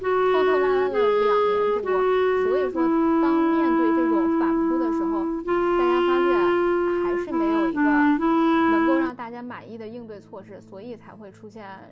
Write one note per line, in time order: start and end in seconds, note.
0.00 0.90 F#4
0.90 1.81 G#4
1.82 2.72 F#4
2.72 5.45 E4
5.45 7.26 F4
7.28 7.73 E4
7.73 8.18 D4
8.18 9.09 E4